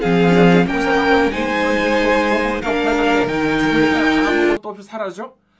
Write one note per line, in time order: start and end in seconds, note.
0.00 0.66 F3
0.00 0.66 C4
0.00 0.65 G#4
0.00 0.66 F5
0.66 1.31 A#3
0.66 1.31 C#4
0.66 1.32 A#4
0.66 1.31 G5
1.31 2.62 G#3
1.31 2.62 D#4
1.31 2.61 C5
1.31 2.61 G#5
2.61 3.26 A#3
2.61 3.27 D4
2.61 4.57 A#4
2.61 3.26 F5
3.26 3.91 D#3
3.26 4.25 D#4
3.26 4.57 G5
3.91 4.24 D#4
4.24 4.56 D4
4.24 4.57 F4